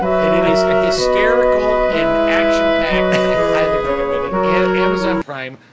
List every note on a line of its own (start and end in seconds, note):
0.00 0.95 F#3
0.00 1.92 F#4
0.00 0.44 B4
0.00 0.97 E5
0.44 0.92 A#4
0.96 1.88 B3
0.96 4.30 B4
0.96 1.91 D#5
1.88 2.84 G#3
1.88 2.87 E4
1.88 2.85 E5
2.85 3.35 F#3
2.85 3.33 F#4
2.85 3.80 D#5
3.33 3.82 E3
3.33 4.29 G#4
3.82 4.29 C#3
3.82 5.22 C#5
4.30 5.22 F#3
4.30 4.99 F#4
4.30 5.22 A#4
4.99 5.22 E4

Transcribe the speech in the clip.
and it is hysterical and action packed, and I highly recommend it. A- Amazon Prime,